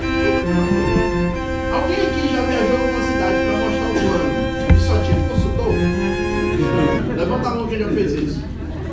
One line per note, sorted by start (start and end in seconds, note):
0.00 0.43 C4
0.00 0.43 E4
0.00 6.57 C5
0.00 0.45 G5
0.43 0.65 F3
0.43 1.31 F4
0.43 1.33 A5
0.67 0.88 G3
0.88 1.09 A3
1.12 1.34 F3
1.33 5.71 C4
1.33 5.67 E4
1.33 5.69 G5
5.67 5.93 F3
5.67 6.98 F4
5.67 6.56 G#5
5.93 6.15 G3
6.15 6.57 G#3
6.57 6.99 A#3
6.57 6.99 A#4
6.57 6.99 C#5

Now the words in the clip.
Tudo a mesma coisa. Alguém aqui já viajou para uma cidade para mostrar o plano e só tinha consultor? Levanta a mão quem já fez isso.